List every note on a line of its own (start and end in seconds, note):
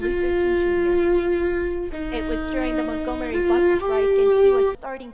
0.00 1.90 F4
1.92 3.33 D#4
3.33 3.81 F4
3.81 4.75 G4